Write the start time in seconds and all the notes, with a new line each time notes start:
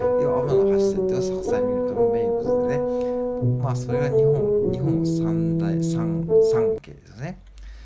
0.00 B3
0.49 G3
0.95 F#3
1.46 B3
1.95 A#3
2.45 B3
3.41 B2
3.88 B3
4.11 A3
4.37 G#3
4.64 F#3
4.82 E3
6.28 A3